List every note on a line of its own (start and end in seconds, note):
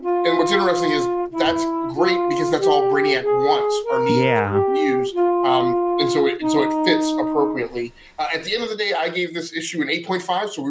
0.00 1.28 F4
1.29 1.92 E4
1.93 2.56 F4
2.56 3.19 G4
3.19 3.83 G#4
3.83 4.47 A#4
4.47 5.10 G4
5.10 6.37 F4
6.37 7.65 D#4